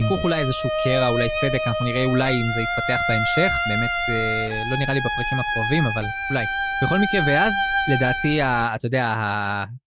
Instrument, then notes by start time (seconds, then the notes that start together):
violin
0.00 D#5
2.24 F5
4.50 G#5
6.01 G5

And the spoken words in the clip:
חיכוך אולי איזשהו קרע, אולי סדק, אנחנו נראה אולי אם זה יתפתח בהמשך, באמת אה, לא נראה לי בפרקים הקרובים, אבל אולי. בכל מקרה, ואז לדעתי, ה, אתה יודע,